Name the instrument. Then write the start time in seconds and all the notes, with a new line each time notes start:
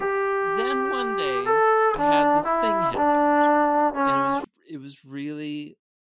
trombone
0.00 G4
1.45 A4
1.97 D4
2.44 E4
2.96 D4
3.94 C#4